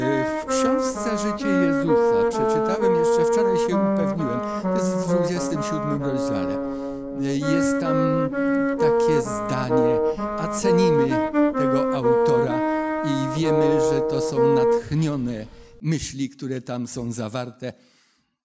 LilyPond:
\new Staff \with { instrumentName = "bassoon" } { \time 4/4 \tempo 4 = 130 dis'4 c'4 gis4 cis'4 | ais4 a4 ais2 | g4 gis4 fis4 f8 cis8 | gis4 cis2. |
cis'4 c'4 cis'4 ais4 | gis4 dis4 gis4 ais4 | dis'8 d'8 c'4 ais4 dis'4~ | dis'4 dis2 ais4 | }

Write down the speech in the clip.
w książce Życie Jezusa, przeczytałem jeszcze wczoraj się upewniłem, to jest w 27 rozdziale. E, jest tam takie zdanie, a cenimy tego autora i wiemy, że to są natchnione myśli, które tam są zawarte.